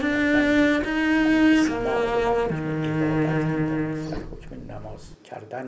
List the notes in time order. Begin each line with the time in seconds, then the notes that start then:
0.00 D4
0.84 D#4
1.67 A#3
2.49 D#3